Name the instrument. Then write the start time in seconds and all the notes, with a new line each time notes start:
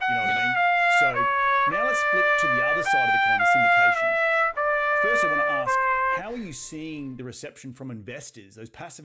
trumpet
0.00 F#5
0.56 F5
1.14 C#5
1.71 D5
2.85 G5
3.39 F5
3.95 E5
4.56 D5
5.66 C5